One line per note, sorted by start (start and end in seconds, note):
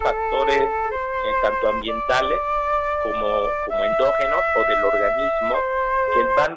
0.00 0.91 A4
0.91 1.83 C5
1.87 3.69 D5
3.69 5.53 E5
5.53 6.45 C5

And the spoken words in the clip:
factores, eh, tanto ambientales como, como endógenos o del organismo, que van